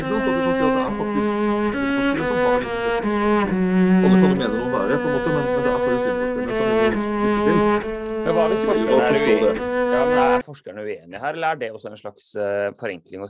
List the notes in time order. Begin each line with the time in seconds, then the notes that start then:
0.00 C4
0.87 G#3
1.73 C#4
2.18 B3
2.62 A#3
3.02 G#3
3.50 F#3
4.36 B3
6.48 A3
6.94 G#3
7.81 A3
9.57 B3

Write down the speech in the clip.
ikke sant, at du kan si at det er faktisk klimaforskere som har liksom best Alle kan jo mene noe om været, på en måte, men, men, det er faktisk klimaforskerne som vi må lytte til. Men hva hvis forskerne er uenige? Ja, men Er forskerne uenige her, eller er det også en slags uh, forenkling å